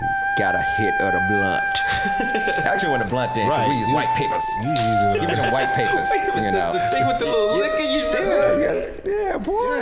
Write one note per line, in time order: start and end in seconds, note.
0.00 3.08 G5
3.10 4.63 A5
4.63 5.15 F5
5.17 6.68 G5
6.68 7.19 F5
7.21 8.23 D#5
8.23 8.74 D5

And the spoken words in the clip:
got a hit of the blunt. Actually, when the blunt did, 'cause we use You- white papers. You using Give me them white papers, you know. The thing with the little liquor, you Yeah, yeah, yeah, boy.